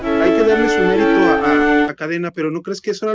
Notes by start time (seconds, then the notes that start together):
0.00 C#4 E4 A4 E5
0.49 D4 F#5
0.93 C#4 E4 G5
1.40 D4 F#5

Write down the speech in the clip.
hay que darle su mérito a, a- a cadena, pero no crees que eso era